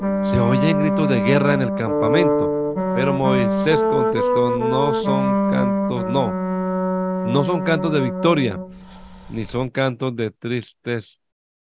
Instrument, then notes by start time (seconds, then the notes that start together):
bassoon
0.00 G3
1.84 D3
2.74 F#3
3.22 G3
3.68 A3
4.13 B3
4.58 A3
5.02 G3
5.94 F#3